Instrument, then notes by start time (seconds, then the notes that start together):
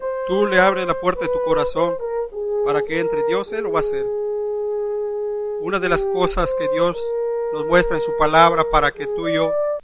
horn
0.00 C5
1.15 B4
1.73 C5
1.99 A#4
2.32 G#4
2.87 A#4
3.46 G#4
5.77 G4
6.36 C5
6.92 A#4
8.94 G#4
9.22 D5